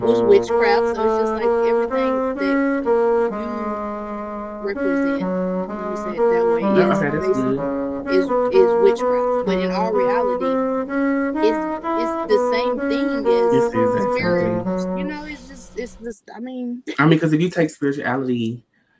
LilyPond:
\new Staff \with { instrumentName = "bassoon" } { \time 4/4 \tempo 4 = 127 ais,4 ais4 a4 ais4 | c'4 cis'4 ais4 gis4~ | gis2 cis'4 fis4 | gis4 ais4 g4 gis4 |
cis4 cis'8 b8 ais4 b4 | fis4 b4 c'4 cis'4 | dis'4 e'4 b4 cis'4 | ais4 b4 f4 fis4 | }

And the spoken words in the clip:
was witchcraft. So it's just like everything that you represent. Let me say it that way. No, is okay, that's good. is is witchcraft. But in all reality, is is the same thing as It's the exact same thing. You know, it's just it's just I mean I mean, because if you take spirituality,